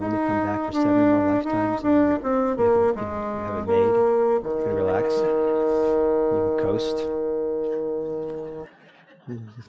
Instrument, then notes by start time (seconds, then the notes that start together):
bassoon
0.00 D#4
0.72 D4
1.44 D#4
1.82 D4
2.23 C4
2.56 A#3
2.95 G#3
3.66 A#3
4.43 D#3